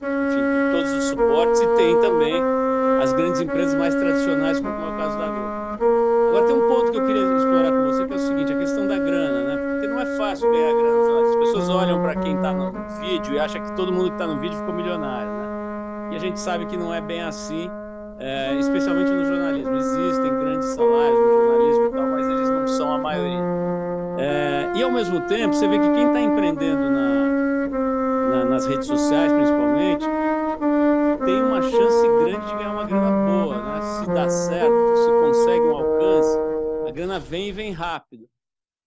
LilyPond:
\new Staff \with { instrumentName = "bassoon" } { \time 4/4 \tempo 4 = 52 cis'4 ais4 c'4 cis'4 | gis4 ais4 c'4 cis'4~ | cis'4 ais4 f8 fis8 gis4~ | gis1 |
cis'4 c'4 ais4 c'4 | f4 f'4 d'4 cis'4 | c'4 d'4 dis'8 d'8 c'8 ais8 | gis8 g8 gis8 f8 ais4 dis4 | }